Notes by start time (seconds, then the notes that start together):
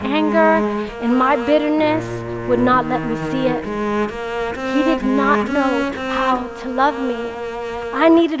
0.00 G#3
0.87 A#3
1.81 A#2
2.71 D#3
3.64 G#3
4.09 A#3
4.55 C4
5.01 G#3
5.46 C#4
5.95 C4
6.36 A#3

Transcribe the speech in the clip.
anger and my bitterness would not let me see it. He did not know how to love me. I needed